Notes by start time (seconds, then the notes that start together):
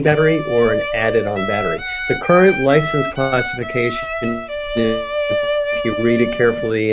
0.04 D5
1.35 E5
1.78 F#5
2.23 G5
2.68 E5
3.15 F#5
3.61 E5
4.48 D5